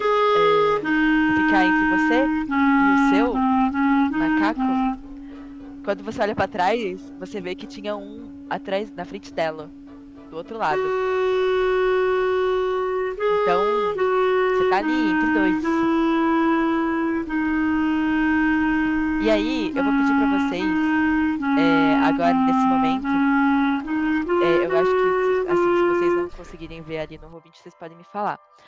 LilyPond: \new Staff \with { instrumentName = "clarinet" } { \time 4/4 \tempo 4 = 73 gis'4 dis'2 cis'4 | c'8 cis'8 dis'8 c'8 cis'2~ | cis'1~ | cis'4 fis'2. |
gis'4 fis'4 dis'4 e'4~ | e'4 dis'2. | cis'4 dis'4 cis'4 c'4 | cis'4 dis'8 f'8 fis'4 f'4 | }